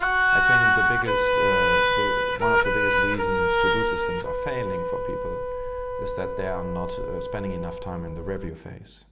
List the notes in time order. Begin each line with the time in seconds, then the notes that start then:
0.00 F#4
1.06 B4
2.40 A#4
2.64 B4
3.18 A#4
4.24 B4